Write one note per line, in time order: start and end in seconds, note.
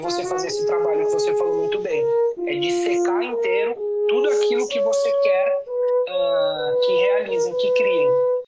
0.03 0.23 F4
0.23 0.47 F#4
0.48 1.88 G#4
1.89 2.36 A#4
2.37 3.29 F4
3.29 3.75 A#4
3.76 4.68 G#4
4.68 5.62 C#5
5.66 6.08 B4
6.08 6.55 C#5
6.56 7.26 B4
7.27 7.50 A#4
7.50 8.44 B4